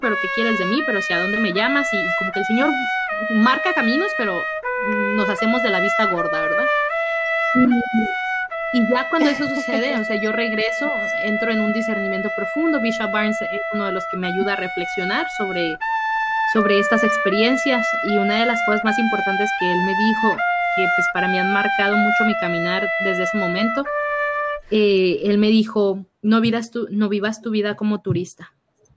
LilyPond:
\new Staff \with { instrumentName = "trumpet" } { \time 4/4 \tempo 4 = 78 cis''4 dis''4 e''4 fis''4 | dis''2 b'4 e''4 | d''4 e''4 fis''4 e''4~ | e''1~ |
e''2~ e''8 fis''4.~ | fis''8 a''4 d''4 e''4 f''8~ | f''8 g''4 a''4 f''4 g''8~ | g''8 f''8 e''2 d''4 | }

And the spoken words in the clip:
pero ¿qué quieres de mí? Pero hacia dónde me llamas? Y, como que el Señor marca caminos, pero nos hacemos de la vista gorda, ¿verdad? Y, y ya cuando eso sucede, o sea, yo regreso, entro en un discernimiento profundo. Bishop Barnes es uno de los que me ayuda a reflexionar sobre, sobre estas experiencias y una de las cosas más importantes que él me dijo, que pues para mí han marcado mucho mi caminar desde ese momento, eh, él me dijo, no vivas, tu, no vivas tu vida como turista.